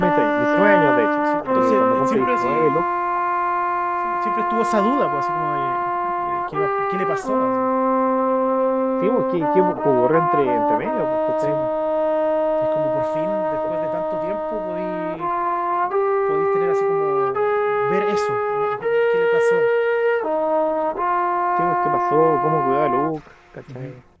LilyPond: \new Staff \with { instrumentName = "trombone" } { \time 4/4 \tempo 4 = 83 d'2 c'4 f'4~ | f'1~ | f'4 g'4 c'2~ | c'4 d'8 dis'8 f'8 d'8 dis'4~ |
dis'1~ | dis'4 f'4 g'2 | gis'2 ais'2 | dis'4 f'2. | }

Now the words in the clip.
20 años. 19 años, de hecho. Sí, pues, entonces, cuando eh, cumple siempre así- 19, Luke. Pues, Siempre estuvo esa duda, pues, así como de, de qué, va- qué le pasó, así. Sí, pues, ¿qué, qué ocurrió entre, entre medio? Pues, Sí, pues. Y es como por fin, después de tanto tiempo, podí, podéis tener así como ver eso. ¿Qué le pasó? Sí, pues qué pasó, cómo cuidó a Luke, ¿cachai?